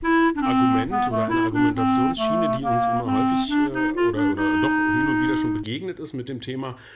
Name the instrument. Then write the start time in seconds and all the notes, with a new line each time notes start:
clarinet
0.02 E4
0.35 D4
0.41 C4
0.89 B3
1.10 A3
1.28 E4
1.51 D4
1.73 C4
2.16 A3
2.61 A#3
3.04 C4
3.47 D4
3.71 D#4
3.94 F4
4.13 D4
4.34 D#4